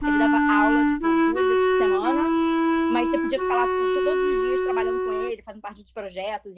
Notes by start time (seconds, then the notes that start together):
0.01 D4
1.00 E4
1.34 F#4
2.00 E4
3.35 F#4